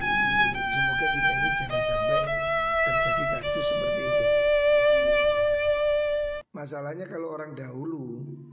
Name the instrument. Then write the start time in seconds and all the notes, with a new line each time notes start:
violin
0.00 G#5
0.54 G5
1.70 D#5
2.26 E5
3.42 D5